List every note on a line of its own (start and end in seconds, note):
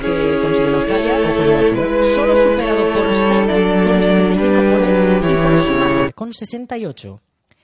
0.00 0.87 C#4
0.00 3.49 E4
0.00 0.87 G#4
0.00 1.75 C#5
0.87 1.72 A3
0.87 1.74 A4
1.72 2.59 G#3
1.72 2.60 B4
1.72 2.62 B4
2.60 3.03 A3
2.60 4.36 A4
2.60 3.47 C#5
3.05 3.49 G3
3.47 4.36 F#3
3.47 5.22 D4
3.47 4.34 D5
4.36 4.78 G3
4.36 6.09 G4
4.36 5.22 B4
4.78 5.21 F#3
5.21 5.65 E3
5.21 6.09 E4
5.21 6.09 C#5
5.66 6.09 C#3